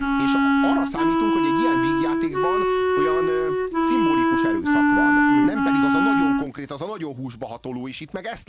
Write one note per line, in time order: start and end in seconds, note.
0.00 0.90 C#4
0.94 2.30 E4
2.30 3.69 F#4
3.71 4.62 E4
4.62 5.51 D4
5.51 6.44 C#4